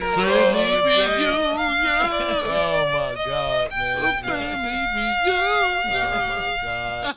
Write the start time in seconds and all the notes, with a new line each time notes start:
0.00 A#4
0.27 C5
0.53 D5
1.06 D#5
1.57 F5
2.11 D5
3.15 D#5
3.70 G5
4.22 F5